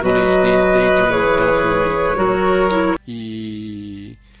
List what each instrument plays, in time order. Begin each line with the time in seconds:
0.00 bassoon F#3, clarinet F#4, oboe B4, flute D#5
1.08 bassoon E3, clarinet G#4, flute C#5
2.15 bassoon F#3, clarinet F#4, oboe A#4
2.70 clarinet E4